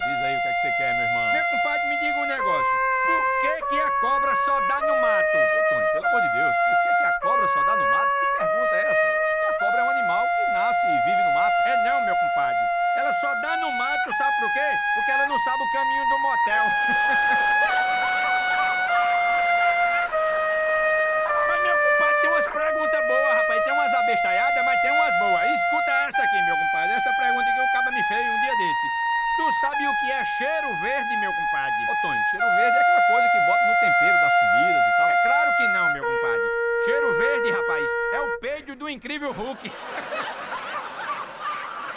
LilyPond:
\new Staff \with { instrumentName = "trumpet" } { \time 4/4 \tempo 4 = 50 f''2 c''4 cis''4 | dis''4 f''4 cis''4 dis''4 | f''2.~ f''16 fis''8 gis''16~ | gis''8. ais''4 gis''4 fis''4 f''16~ |
f''8. dis''4 d''4 dis''4 f''16~ | f''4.~ f''16 g''4. gis''8 ais''16~ | ais''8. gis''2~ gis''16 f''4~ | f''2 ais'2 | }